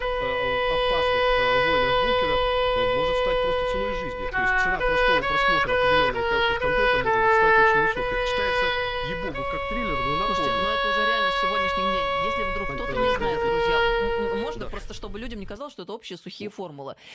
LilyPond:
\new Staff \with { instrumentName = "oboe" } { \time 4/4 \tempo 4 = 132 b'1~ | b'1~ | b'4. fis'4 b'4 cis''8~ | cis''8 b'4 ais'4 b'4 a'8~ |
a'4. b'2~ b'8~ | b'8 cis''2.~ cis''8~ | cis''1~ | cis''8 b'8 ais'2. | }